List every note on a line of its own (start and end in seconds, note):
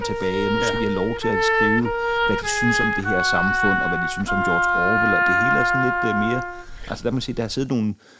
0.00 1.20 A#4
1.22 1.82 A4
1.84 2.42 A#4
2.42 3.02 G#4
3.03 4.23 F#4
4.26 6.66 F4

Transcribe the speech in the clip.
tilbage, nu skal ja. de have lov til at skrive, hvad de synes om det her samfund, og hvad de synes om George Orwell, og det hele er sådan lidt øh, mere... Altså der man sige, der har siddet nogle